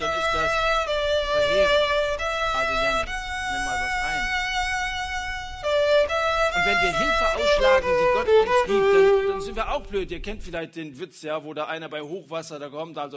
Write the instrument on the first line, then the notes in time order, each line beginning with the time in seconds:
violin
0.00 E5
0.86 D5
2.19 E5
3.06 F#5
5.63 D5
6.08 E5
6.51 F5
6.92 E5
7.38 D5
7.59 C5
7.81 B4
8.25 A4
8.46 B4
8.67 G4